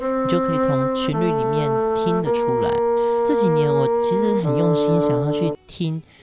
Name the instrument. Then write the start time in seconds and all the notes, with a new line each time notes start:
bassoon
0.00 C4
1.12 A3
2.24 A#3
4.42 D3